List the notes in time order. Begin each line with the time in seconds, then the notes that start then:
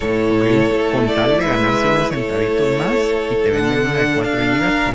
0.00 A2 E4 A4 C#5
0.70 A3
1.06 D5
1.40 G#3 B4 E5
2.10 A3 A4 C#5
3.51 D3 D4 F#5
4.22 D4 F5
4.58 A#4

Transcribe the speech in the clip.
Ok. Con tal de ganarse unos centavitos más y te venden una de 4 gigas por